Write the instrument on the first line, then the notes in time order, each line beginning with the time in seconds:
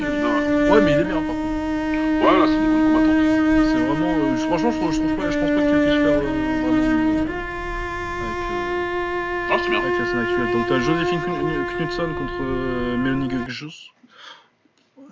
cello
0.00 D4
1.03 D#4
5.19 D4
6.23 D#4
7.27 F4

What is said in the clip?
féminin, hein. Ouais, mais il est bien, par contre. Ouais, là, c'est des bonnes combattantes. C'est vraiment. euh, franchement, je, trouve- je trouve pas, je pense pas que tu puisses faire euh, vraiment mieux euh, avec. Non, c'est bien. avec la scène actuelle. Donc t'as Joséphine Kn- Knudson contre Mélanie Gugjus.